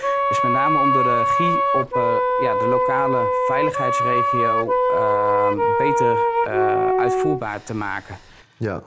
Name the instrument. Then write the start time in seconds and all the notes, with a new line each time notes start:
saxophone
0.00 C#5
1.90 B4
3.72 C#5
4.66 B4
5.55 A#4
6.49 F#4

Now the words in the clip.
Is met name om de regie op ja, de lokale veiligheidsregio ehm, beter uitvoerbaar te maken. Ja.